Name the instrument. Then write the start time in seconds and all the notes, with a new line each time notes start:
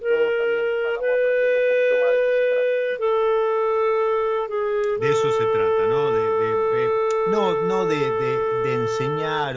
clarinet
0.00 A#4
0.99 B4
2.99 A4
4.48 G#4
4.98 A4